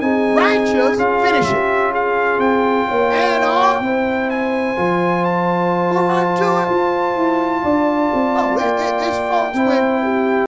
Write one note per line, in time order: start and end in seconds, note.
0.00 0.95 C4
0.00 0.96 D#4
0.00 1.46 G#4
0.00 0.96 G#5
0.97 2.38 C#4
0.97 3.82 F4
0.97 1.44 F5
1.44 1.90 G4
1.44 1.91 E5
1.90 2.86 G#4
1.90 2.40 F5
2.38 2.85 C4
2.38 4.30 G5
2.87 3.80 A#3
2.87 3.83 C#5
3.80 4.75 C4
3.80 4.75 E4
3.80 7.62 C5
4.30 5.24 G#5
4.75 6.68 F3
4.75 9.52 F4
5.24 8.57 A5
6.69 7.15 F4
7.15 7.63 E4
7.62 8.11 D4
7.62 9.53 D5
8.13 8.61 C4
8.58 9.53 A#3
8.58 10.46 G5
9.53 10.46 C4
9.53 10.46 E4
9.53 10.03 C5
10.03 10.46 G4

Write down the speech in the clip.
righteous, finish it. And are who run to it? Oh, it, it, it's folks when